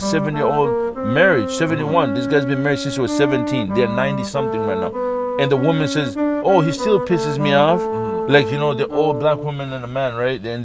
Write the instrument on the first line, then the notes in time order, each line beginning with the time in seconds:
bassoon
0.00 G3
0.31 A3
0.61 A#3
0.94 C4
1.83 C#4
3.05 D4
3.68 G3
4.33 A3
4.91 B3
5.51 C#4
6.14 D4
6.45 C#4
6.77 B3
7.08 A3
7.37 G3
7.66 A3
8.87 D3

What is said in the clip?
seven year old marriage, Mm-hmm. 71. This guy's been married since he was 17. They're 90 something right now. And the woman says, "Oh, he still pisses me off." Mm-hmm. Like you know, the old black woman and the man, right? And